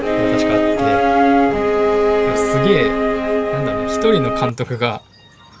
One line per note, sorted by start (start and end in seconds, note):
0.00 0.75 C4
0.00 0.76 D#4
0.00 4.49 G#4
0.00 0.77 D#5
0.76 1.51 C#4
0.76 1.52 F5
1.52 4.49 G#3
1.52 4.49 C4
1.52 4.49 D#5